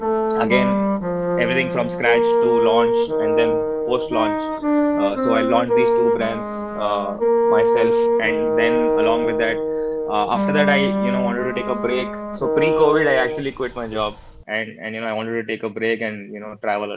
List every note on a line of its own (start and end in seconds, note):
0.00 0.48 A3
0.48 1.00 G3
1.00 2.03 F3
2.03 3.07 A#3
3.07 4.09 D#3
4.09 4.61 D#4
4.61 5.13 D4
5.14 5.66 C4
5.67 6.18 A#3
6.18 7.18 G#3
7.18 8.22 A#3
8.22 10.29 D#3
10.33 11.35 G3
11.35 12.39 G#3
12.39 13.43 D#3